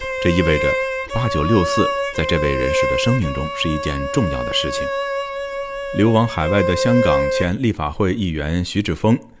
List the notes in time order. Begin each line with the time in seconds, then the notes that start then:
0.00 C5
1.09 C#5
2.14 C5
3.21 C#5
6.40 C5